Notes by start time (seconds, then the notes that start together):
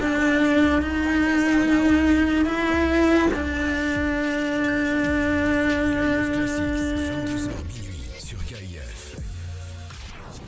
0.00 D4
0.81 D#4
2.45 E4
3.33 D4